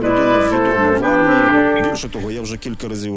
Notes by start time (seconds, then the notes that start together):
0.00 G#3 E4 B4 D5
0.50 A3 A4 C5
0.79 D4
0.91 C#4
1.01 B3 D4 G4 B4
1.25 C4
1.50 D4 A4